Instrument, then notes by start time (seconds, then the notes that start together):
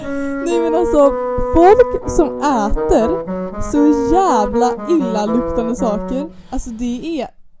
bassoon
0.00 C#4
0.48 A#3
1.00 B3
2.00 B2
2.48 C#3
2.74 D#3
2.98 E3
3.26 F#3
3.51 G#3
3.73 A#3
4.25 B3
4.52 A#3
4.76 G#3
4.98 F#3
5.24 E3
5.77 F#3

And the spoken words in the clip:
Nej men alltså, folk som äter så jävla illaluktande saker. Alltså det är,